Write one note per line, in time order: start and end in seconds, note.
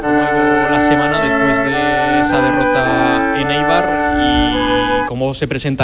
0.00 0.57 D3
0.00 1.14 D4
0.00 2.28 A4
0.00 1.11 F#5
0.61 1.17 D4
1.11 1.69 A3
1.11 1.71 C#4
1.11 1.68 E5
1.69 2.81 D4
1.69 2.28 D4
1.69 2.27 F#5
2.27 2.84 B3
2.27 2.83 B4
2.27 3.40 G5
2.81 3.37 C#4
2.81 3.37 E4
2.81 4.52 A4
3.37 4.50 D4
3.37 5.09 D4
3.37 4.53 F#5
4.50 5.06 B3
4.50 5.09 B4
4.50 5.09 G#5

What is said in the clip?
¿Cómo ha ido la semana después de esa derrota en Eibar y cómo se presenta